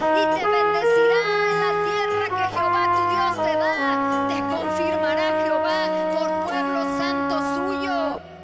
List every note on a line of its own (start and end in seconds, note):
0.00 0.41 D#4
0.43 0.81 G#4
0.81 1.23 A#4
1.24 2.28 G#4
2.29 2.50 F#4
2.55 3.36 F4
3.36 3.76 D#4
3.76 4.60 C#4
4.61 6.50 D#4
6.50 8.17 C#4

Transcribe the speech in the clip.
Y te bendecirá en la tierra que Jehová tu Dios te da. Te confirmará Jehová por pueblo santo suyo,